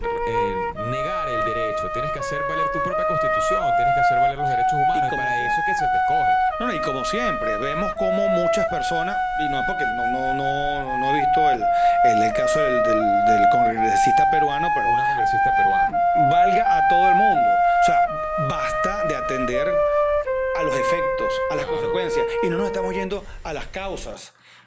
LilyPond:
\new Staff \with { instrumentName = "flute" } { \time 4/4 \tempo 4 = 83 ais'4 dis''2 cis''4 | dis''4 f''4 fis''4 gis''4 | fis''4 dis''2 e''4 | fis''2. gis''8 fis''8 |
f''4 dis''4 f''4 g''4 | gis''4 g''4 f''4 g''4 | f''4 dis''2 d''4 | c''2 ais'2 | }